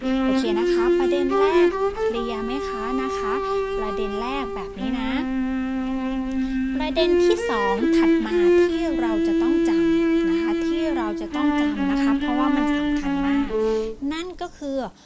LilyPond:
\new Staff \with { instrumentName = "viola" } { \time 4/4 \tempo 4 = 138 c'4 f'2 g'8 f'8 | g'8 a'8 g'2.~ | g'2. c'4~ | c'1 |
f'4 ais'4 e'4 f'4 | e'1~ | e'2 d'4 cis'4 | d'2 cis'4 a4 | }